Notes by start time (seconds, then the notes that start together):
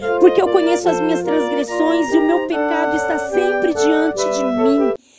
0.00 A3 F4 C5 F5
0.22 D#5
0.41 A#3 F4 D5
0.62 A#4
0.81 F3 A4 C5
1.23 A#3 A#4 D5
1.65 F4 D5 A#5
2.07 D#4 G4 A#4
2.30 C5
2.50 D4 A4 D5 F#5
2.92 C#4
3.28 B3 G4 G5
3.73 A3 A4 F#5
4.13 G3 B4 E5
4.54 A3 A4 C#5
4.75 G4 B4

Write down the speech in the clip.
porque eu conheço as minhas transgressões e o meu pecado está sempre diante de mim.